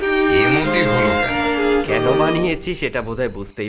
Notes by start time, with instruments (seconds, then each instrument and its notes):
0.00 cello D#4, viola D#4, violin G4 G5
0.62 cello G#3, violin C5 F5
1.21 cello A#3, violin A#4
1.28 viola D4
1.56 violin G#4
1.85 cello D#3, viola A#3, violin G4 D#5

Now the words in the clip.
এমতি হলো কেন? কেন বানিয়েছি সেটা বোধহয় বুঝতেই